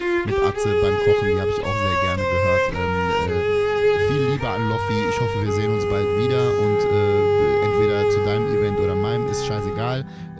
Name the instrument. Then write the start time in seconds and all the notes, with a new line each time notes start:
violin
0.00 F4
0.29 G4
0.55 G#4
1.63 C#5
2.17 C5
2.74 A#4
3.28 G#4
4.39 A#4
5.45 G#4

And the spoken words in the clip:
mit Atze beim Kochen, die habe ich auch sehr gerne gehört. Ähm, äh, viel Liebe an Loffi. Ich hoffe, wir sehen uns bald wieder und äh, entweder zu deinem Event oder meinem, ist scheißegal.